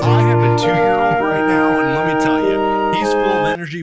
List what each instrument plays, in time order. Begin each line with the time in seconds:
0.00 tuba A#2, saxophone D4, clarinet F4, flute A#4
0.60 tuba A#3, clarinet A#4, flute F5
1.19 tuba D#4, saxophone D#4, flute G5
2.40 tuba G3, flute A#5
2.99 tuba G#3, clarinet C5, flute G#5